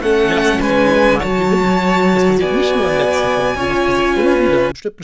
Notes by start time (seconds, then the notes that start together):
0.00 A3 C#4 A4 F#5
0.60 G#3 B4 G#5
1.18 F#3 F#4 C#5 A5
2.39 B3 D5 G#5
3.55 C#4 F4 C#5
4.15 B4